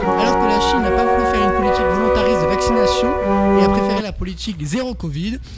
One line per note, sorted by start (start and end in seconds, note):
0.00 0.81 F#3
0.00 0.80 C#4
0.00 0.81 A#4
0.00 1.60 F#5
0.81 1.61 A#3
0.81 3.21 F#4
0.81 1.61 C#5
1.61 3.21 B3
1.61 4.00 B4
1.61 4.00 D5
3.21 4.00 G3
3.21 4.00 G4